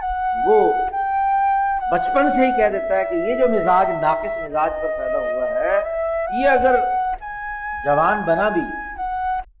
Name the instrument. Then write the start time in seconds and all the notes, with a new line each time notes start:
flute
0.00 F#5
0.91 G5
1.79 F#5
2.70 E5
4.50 D#5
5.83 E5
6.26 F#5
7.20 G#5
8.96 F#5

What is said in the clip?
وہ بچپن سے ہی کہہ دیتا ہے کہ یہ جو مزاج، ناقص مزاج پر پیدا ہوا ہے، یہ اگر جوان بنا بھی،